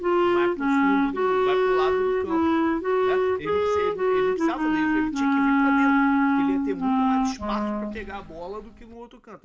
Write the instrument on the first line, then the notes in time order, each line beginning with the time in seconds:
clarinet
0.00 F4
0.56 C#4
1.13 F#4
2.26 E4
2.80 F#4
3.43 G#4
3.95 F#4
4.36 E4
4.54 D#4
5.10 C#4
6.76 C4
7.37 G#3